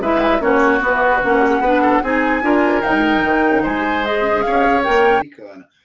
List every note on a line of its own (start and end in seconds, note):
0.00 0.40 G#3
0.00 0.40 E4
0.00 0.41 B4
0.00 0.41 E5
0.40 0.80 A#3
0.40 0.79 C#4
0.40 1.63 F#4
0.40 0.81 C#5
0.79 1.19 B3
0.79 1.22 B3
0.85 1.24 B4
1.23 1.60 A#3
1.23 1.63 C#4
1.23 2.03 F#5
1.60 2.00 B3
1.60 2.03 D4
1.60 1.82 B4
1.82 2.02 A4
2.02 2.42 C4
2.02 2.42 D#4
2.02 2.43 G#4
2.02 2.82 G#5
2.42 2.83 D4
2.42 2.82 F4
2.42 3.62 A#4
2.82 3.24 D#4
2.82 4.04 D#4
2.82 3.62 G5
3.24 3.64 D#3
3.62 4.45 G#3
3.62 4.43 C5
3.62 4.05 G#5
4.04 4.83 G#4
4.04 4.41 D#5
4.41 4.87 C#4
4.41 5.22 C#5
4.41 4.82 F5
4.83 5.22 A#3
4.83 5.22 A#4
4.83 5.22 G5